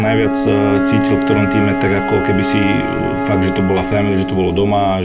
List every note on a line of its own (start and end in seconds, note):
0.00 1.87 C#4
0.00 4.95 C#4
0.00 4.95 G#4
0.00 4.95 E5
1.90 4.95 C#3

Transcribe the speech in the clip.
najviac cítil, v ktorom týme, tak ako keby si fakt, že to bola family, že to bolo doma,